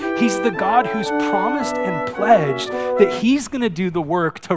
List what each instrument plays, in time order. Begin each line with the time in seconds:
0.00 tuba E4, trombone G4, horn B4, trumpet G5
0.50 tuba C#4, trombone E4, horn A4, trumpet A5
0.83 trumpet G5
1.03 trombone D4, tuba D4, trumpet F#5
1.59 tuba B3, horn B4, trumpet E5
2.13 tuba A#3, trombone C#4, horn F#4, trumpet F#5
2.43 trumpet E5
2.66 trombone B3, tuba B3, trumpet D5
2.95 trumpet E5